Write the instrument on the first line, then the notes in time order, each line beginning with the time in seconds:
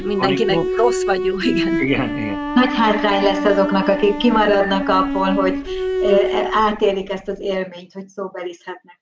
viola
0.00 F#4
1.41 E4
1.86 D4
4.69 C#4
5.65 F#4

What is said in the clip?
Mindenkinek Amikor... rossz vagy jó, igen. Igen, igen. Nagy hátrány lesz azoknak, akik kimaradnak abból, hogy átélik ezt az élményt, hogy szóbelizhetnek.